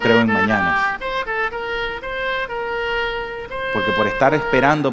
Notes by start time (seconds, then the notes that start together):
0.00 A#4
0.27 A4
0.48 G4
1.00 C5
1.25 A4
1.51 A#4
2.01 C5
2.48 A#4
3.50 C5
4.24 A#4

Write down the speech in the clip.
creo en mañanas, porque por estar esperando